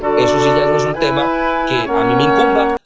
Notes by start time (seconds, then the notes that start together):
0.00 D3 F#4 A4 D5
0.93 E4 B4 G#5
1.85 A#3 C#4 C#5 F#5